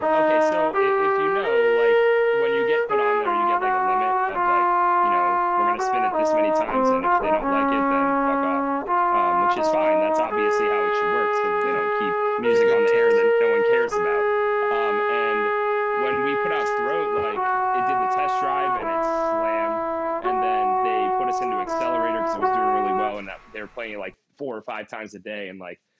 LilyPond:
\new Staff \with { instrumentName = "trombone" } { \time 4/4 \tempo 4 = 83 dis'4 g'4 ais'2 | gis'8 f'8 fis'4 f'2 | fis'8 dis'8. c'8 f'16 dis'16 cis'4.~ cis'16~ | cis'16 f'4 dis'4 gis'4.~ gis'16~ |
gis'4~ gis'16 ais'2 gis'8.~ | gis'1 | fis'2 e'2 | fis'2 e'4 fis'4 | }